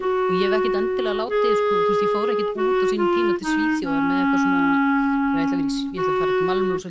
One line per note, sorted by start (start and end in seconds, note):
0.00 1.27 F#4
1.27 2.55 G#4
2.55 2.96 F#4
2.96 3.38 F4
3.41 3.81 D#4
3.81 5.94 C#4
5.94 6.79 F#4